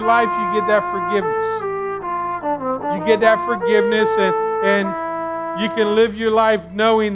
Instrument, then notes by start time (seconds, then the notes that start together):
trombone
0.00 F4
1.20 A4
1.61 G4
2.01 F4
2.41 D4
2.59 C4
2.82 D4
2.99 D#4
3.22 F4
3.60 A#4
3.98 A4
4.81 E4